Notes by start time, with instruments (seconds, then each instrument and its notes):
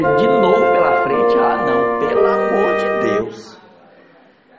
0.00 tuba A3, trombone F4, horn C5, trumpet F5
1.08 tuba A#3, horn A#4, trumpet D5
2.13 tuba G3, trombone G4, trumpet D#5